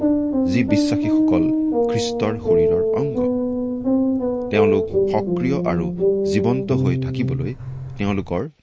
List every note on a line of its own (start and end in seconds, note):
0.00 0.32 D4
0.32 0.67 C4
0.68 1.02 D4
1.02 1.71 D#4
1.71 2.42 A#3
2.44 3.14 A3
3.14 3.84 B3
3.84 4.19 C4
4.19 4.53 B3
4.53 4.89 A3
4.92 5.26 G3
5.26 5.97 F3
5.98 6.68 G3
6.69 7.40 C3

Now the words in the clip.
যি বিশ্বাসীসকল খ্ৰীষ্টৰ শৰীৰৰ অংগ। তেওঁলোক সক্ৰিয় আৰু জীৱন্ত হৈ থাকিবলৈ তেওঁলোকৰ